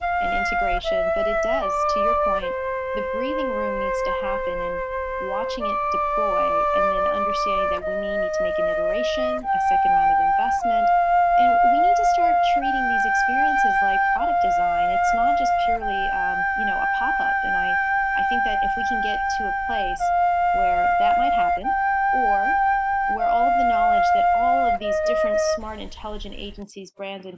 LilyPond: \new Staff \with { instrumentName = "flute" } { \time 4/4 \tempo 4 = 75 f''4 e''4 d''4 c''4~ | c''2. d''4~ | d''4.~ d''16 dis''2 g''16~ | g''4~ g''16 f''2~ f''8 g''16~ |
g''4.~ g''16 f''2 g''16~ | g''1~ | g''4 f''2 g''4~ | g''4 f''2 dis''4 | }